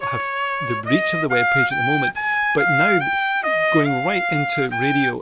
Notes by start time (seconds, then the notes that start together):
0.00 C#5
0.85 D#5
1.29 F5
1.70 G5
2.14 G#5
2.57 F5
3.00 G5
3.43 D#5
3.84 F5
4.70 G5